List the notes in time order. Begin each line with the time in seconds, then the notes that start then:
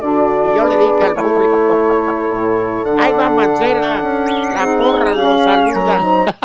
0.00 D3 D4 F#4 D5
0.58 B3 G#4
1.13 A3 E4 A4 C#5
2.30 A2
2.83 D3 D4 F#5
4.02 C#4
4.56 C4 D#4 G#4
5.15 C#4 F5
5.74 F#3 A#4 A#5
6.00 D#4 C5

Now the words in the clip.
Y yo le dije al público, ahí va Mancera, la porra lo saluda.